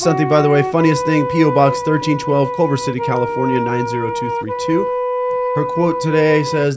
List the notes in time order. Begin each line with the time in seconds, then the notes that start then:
0.00 F#4
0.75 B4
2.96 A#4
4.46 B4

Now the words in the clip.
something, by the way, funniest thing, P.O. Box 1312, Culver City, California, 90232. Her quote today says,